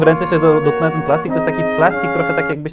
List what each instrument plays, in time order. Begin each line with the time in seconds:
0.00 tuba A#3, trombone F4, horn A#4, trumpet C#5
0.63 trombone F#4
1.27 tuba C4, trombone D#4, horn G#4, trumpet D#5
1.90 tuba C#4, trombone C#4, trumpet F5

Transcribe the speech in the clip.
w ręce do- dotknąłem ten plastik, to jest taki plastik trochę tak jakbyś